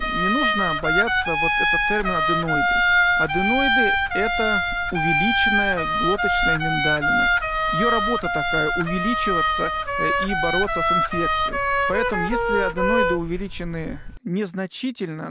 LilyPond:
\new Staff \with { instrumentName = "oboe" } { \time 4/4 \tempo 4 = 146 dis''2 f''8 fis''8 gis''4~ | gis''4 dis''4 f''2 | g''2 f''2 | g''2 dis''4 f''4 |
fis''4 f''4 dis''2 | f''4. dis''2~ dis''8 | cis''4 fis''4 e''4 dis''4 | cis''4 b'8 gis'8 ais'4 b'4 | }